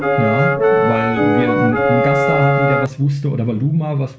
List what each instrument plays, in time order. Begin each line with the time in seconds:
0.00 tuba C#4, trombone G#4, horn C#5, trumpet F5
0.56 tuba A3, trombone A4, trumpet F#5
1.15 tuba D4, trombone G#4, horn B4
1.46 trombone F#4
1.72 tuba C#4, trombone G#4, horn C#5, trumpet F5